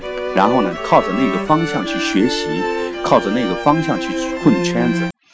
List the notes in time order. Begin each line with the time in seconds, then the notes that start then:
0.00 B3 F#4 B4 D5
0.71 A3 G4 C#5 E5
1.12 G3
1.45 D4 A4 D5 F#5
1.82 E4 G5
2.17 F4 A4 A5
2.56 C4
2.92 A#3 D5 G5
3.63 C4 E4 C5
4.35 F3 F4 A5
4.77 E4 G5